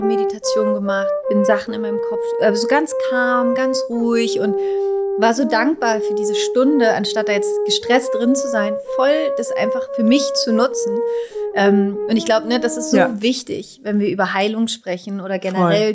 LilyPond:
\new Staff \with { instrumentName = "horn" } { \time 4/4 \tempo 4 = 146 g'4 c''4 d''4 c''4 | ais'2. c''4~ | c''4. ais'16 gis'16 g'2~ | g'4 dis'4 gis'2 |
ais'4 gis'2 ais'8 c''8 | cis''4. c''8 cis''4 c''4 | cis''4. c''8 ais'4. gis'8 | g'4 gis'8 e'8 dis'2 | }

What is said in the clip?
Meditation gemacht, bin Sachen in meinem Kopf, äh, so ganz calm, ganz ruhig und war so dankbar für diese Stunde, anstatt da jetzt gestresst drin zu sein, voll das einfach für mich zu nutzen. Ähm, und ich glaube, ne, das ist so ja. wichtig, wenn wir über Heilung sprechen oder generell voll.